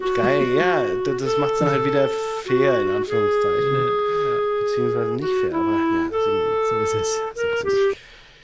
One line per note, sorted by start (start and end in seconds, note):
0.00 1.22 F#4
1.22 2.45 A4
2.45 3.06 F#4
3.06 5.19 G#4
5.19 5.50 F#4
5.50 6.10 E4
6.10 7.32 A4
7.35 7.64 A#4
7.64 7.93 G4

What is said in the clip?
Geil, ja, das macht es dann halt wieder fair, in Anführungszeichen. ja. Beziehungsweise nicht fair, aber ja, das ist irgendwie So ist es. So ist komisch.